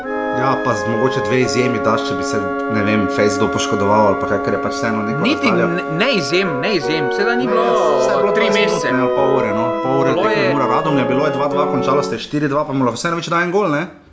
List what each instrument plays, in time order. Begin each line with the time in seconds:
0.00 bassoon C4, horn D#4, saxophone G#4, clarinet G#5
0.68 bassoon G#3, horn G#4, saxophone C5
1.39 bassoon C#4, saxophone C#5, clarinet F5
6.41 bassoon B3
6.79 bassoon A#3, horn F#4, clarinet F#5
7.43 bassoon B3, saxophone B4, clarinet D#5
7.80 bassoon A3
8.13 bassoon G#3, horn G#4, clarinet E5
8.46 bassoon A3
8.80 bassoon B3, horn F#4, clarinet D#5
9.14 bassoon A3
9.44 bassoon G#3, horn E4, clarinet E5
9.82 bassoon E3
10.12 bassoon A3, saxophone A4, clarinet C#5
10.81 bassoon F3, horn C#4, saxophone G#4
11.48 bassoon F#3, saxophone F#4, clarinet A4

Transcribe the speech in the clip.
Ja, pa z mogoče dve izjemi, da če bi se, ne vem, Facebook poškodoval ali pa kaj, ker je pač vseeno nekaj. Niti ne, ne izjem, ne izjem, sedaj ni bilo, Vse je bilo tri 20 mesece. Minut, ne, ali pol ure, no. pol ure Bilo tekme je- mora radom, je bilo je 2-2, končalo ste 4-2, pa mu lahko vseeno več da en gol, ne?